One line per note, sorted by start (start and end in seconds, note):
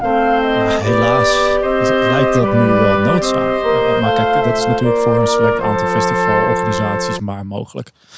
0.00 0.82 A3
0.00 0.82 C4
0.00 0.80 C5
0.00 0.40 F5
0.41 0.81 D#5
0.80 1.62 B3
0.80 4.00 G4
0.80 1.60 D5
0.80 1.62 D5
1.61 2.40 C4
1.61 2.41 C5
1.61 2.42 D#5
2.40 3.19 G3
2.40 3.21 B4
2.40 3.21 D5
3.19 3.59 C4
3.19 5.21 C5
3.19 4.01 D#5
3.63 4.03 A#3
4.00 4.83 A3
4.00 7.20 F4
4.00 4.41 F5
4.41 4.60 E5
4.60 4.80 F5
4.83 5.63 A#3
4.83 5.59 D5
5.22 5.61 A#4
5.59 7.20 F3
5.59 7.20 A4
5.59 7.19 C5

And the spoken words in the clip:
ja, helaas is, lijkt dat nu wel noodzaak. Uh, maar kijk, dat is natuurlijk voor een select aantal festivalorganisaties maar mogelijk.